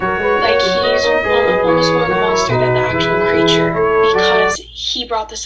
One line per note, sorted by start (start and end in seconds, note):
0.00 0.18 F#3
0.00 1.03 F#4
0.00 0.21 A#4
0.00 0.82 C#5
0.18 0.38 G#3
0.18 0.42 B4
0.44 0.63 A#3
0.44 1.24 C#5
0.63 0.81 F#3
0.81 1.01 B3
0.81 1.65 D#5
1.01 1.22 A#3
1.01 1.23 D#4
1.23 1.44 G#3
1.23 2.06 G#4
1.23 2.06 B4
1.46 1.64 F#3
1.64 2.05 E3
1.64 2.49 C#5
2.06 2.48 F#3
2.06 2.28 F#4
2.06 2.47 A#4
2.28 2.49 E4
2.48 2.89 B2
2.48 2.92 D#4
2.48 2.90 F#4
2.48 3.73 B4
2.90 3.10 E3
2.90 4.12 E4
2.90 3.71 G#4
3.11 3.31 F#3
3.33 3.72 E3
3.71 4.14 A3
3.71 4.54 A4
3.71 4.14 C#5
4.12 4.55 F#3
4.12 4.54 F#4
4.12 4.55 D5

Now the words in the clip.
like he's almost more of a monster than the actual creature because he brought this